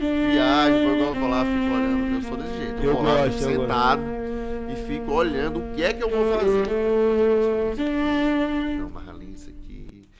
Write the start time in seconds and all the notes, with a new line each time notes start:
0.00 D4
1.13 C4
2.22 A#3
6.10 A3
6.40 G3
6.67 A3
7.77 D4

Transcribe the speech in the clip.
viagem, vou igual eu falar, fico olhando. Eu sou desse jeito. Eu, Eu vou lá, gosto, fico eu sentado e fico olhando o que é que eu vou fazer. Rapaz, eu posso fazer isso aqui. Não, mas ali isso aqui.